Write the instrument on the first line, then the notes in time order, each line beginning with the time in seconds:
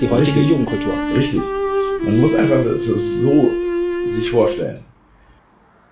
viola
0.00 C#4
0.67 D4
1.36 G4
1.99 E4
2.66 F4